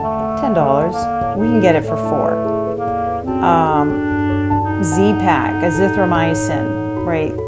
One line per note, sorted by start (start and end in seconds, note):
0.00 0.91 A3
0.91 1.36 A#3
1.36 1.83 D#4
1.84 2.77 A3
2.77 3.22 A#3
3.22 3.68 C4
3.71 4.62 D4
4.62 7.38 D#4